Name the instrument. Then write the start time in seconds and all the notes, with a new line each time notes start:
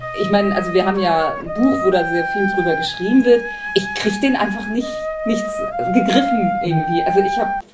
flute
0.00 D#5
0.94 C#5
1.45 D#5
1.91 G5
2.86 G#5
4.79 D#5
5.71 F5
6.69 G5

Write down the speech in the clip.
ich meine, also wir haben ja ein Buch, wo da sehr viel drüber geschrieben wird. Ich kriege den einfach nicht nichts gegriffen irgendwie. Also ich habe